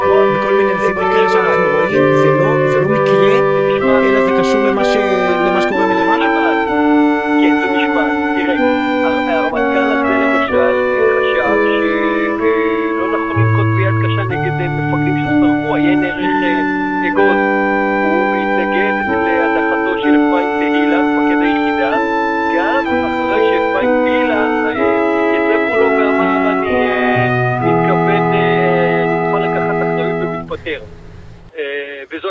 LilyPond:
<<
  \new Staff \with { instrumentName = "trumpet" } { \time 4/4 \tempo 4 = 63 d''1 | e''8 fis''8 g''4 a''8 g''8 fis''4~ | fis''4 g''4 fis''8 e''8 d''4~ | d''4 cis''2 fis''4~ |
fis''4 a''4 g''2~ | g''4 fis''4. g''8 a''4 | g''4 fis''4 e''2 | dis''4 e''2. | }
  \new Staff \with { instrumentName = "saxophone" } { \time 4/4 b'4 a'8 b'8 c''4 b'4 | c''4 d''4 a'2~ | a'4 b'4 cis''4 b'4~ | b'4 a'2.~ |
a'2 b'2 | a'1 | b'4. a'8 gis'4 fis'4~ | fis'4 gis'2. | }
  \new Staff \with { instrumentName = "clarinet" } { \time 4/4 g'4 a'4 g'8 fis'8 g'4~ | g'4. f'8 e'4 d'4~ | d'2 cis'4 fis'4 | e'2. d'4~ |
d'1 | e'4 d'2 e'4~ | e'4 dis'4 e'4 cis'4 | b1 | }
  \new Staff \with { instrumentName = "tuba" } { \time 4/4 g4 fis4 d4 g4 | c'4 b4 cis'4 d'4 | cis'4 b4 ais4 b8 a8 | gis4 a4 a,4 d4 |
d'4 fis4 g2 | cis'4 d'2 cis'4 | b8 a8 b4 cis'4 a8 fis8 | b8 b,8 e2. | }
>>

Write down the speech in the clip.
בכל מיני נסיבות כאלה שאנחנו רואים, זה לא, זה לא מקרה, אלא זה קשור למה, ש, למה שקורה מלמעלה? זה משמעת. כן, זו משמעת. תראה, הרמטכ"ל הזה למשל אה, חשב שלא נכון לנקוט ביד קשה נגד אה, מפקדים שסרחו, עיין ערך אה, אגוז. הוא התנגד להדחתו של אפרים תהילה, מפקד היחידה, גם אחרי שאפרים תהילה אה, התייצב מולו ואמר אני אה, מתכוון, אה, אני מוכן לקחת אחריות ומתפטר. וזו